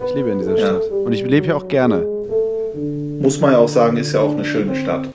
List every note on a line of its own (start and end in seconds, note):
0.00 0.45 B3
0.46 0.90 A3
0.90 1.35 G3
1.36 1.82 F#3
1.82 2.27 G#3
2.29 2.74 A3
2.74 4.18 D3
4.18 4.63 D4
4.66 5.12 C4